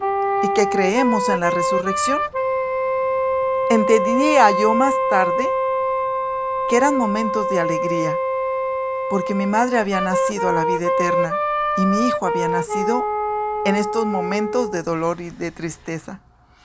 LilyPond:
\new Staff \with { instrumentName = "saxophone" } { \time 4/4 \tempo 4 = 129 g'2 b'4 c''4 | d''4 c''2.~ | c''1~ | c''1~ |
c''1~ | c''4~ c''16 d''8 c''8 ais'4 c''8.~ | c''16 d''2 ais'4 gis'8.~ | gis'1 | }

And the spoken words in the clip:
y que creemos en la resurrección, entendía yo más tarde que eran momentos de alegría, porque mi madre había nacido a la vida eterna y mi hijo había nacido en estos momentos de dolor y de tristeza.